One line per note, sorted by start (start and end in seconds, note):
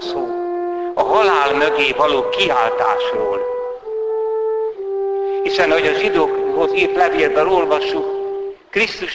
0.00 0.95 F4
0.97 1.42 G4
1.42 1.90 A4
1.90 3.81 B4
3.82 4.74 A4
4.74 8.55 G4